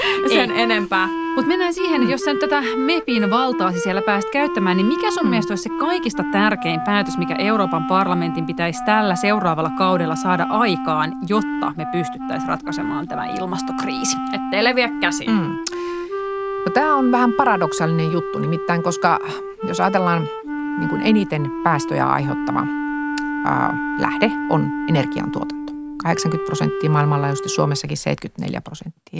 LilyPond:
\new Staff \with { instrumentName = "clarinet" } { \time 4/4 \tempo 4 = 69 g'8 f'8 e'4 f'8 g'8 a'8 ais'8 | e'16 ais'16 a'8 f'4. e'8 d'8 b8 | c'2 b4 c'4~ | c'4 d'8 b8 c'8 d'8 b8 c'8~ |
c'4 d'8 e'8 f'8 g'4.~ | g'2~ g'8 a'4 d'8~ | d'8 e'4 d'2~ d'8~ | d'2 g'2 | }